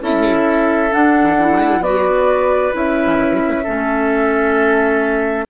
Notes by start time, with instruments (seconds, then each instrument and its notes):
0.00 bassoon C#4, clarinet E4, oboe A4, flute E5
0.89 clarinet D4, bassoon D4, flute F#5
1.39 clarinet E4
1.80 bassoon B3, clarinet F#4, oboe B4, flute D5
2.72 bassoon C#4, clarinet E4, flute E5
3.63 bassoon A3, clarinet C#4, oboe A4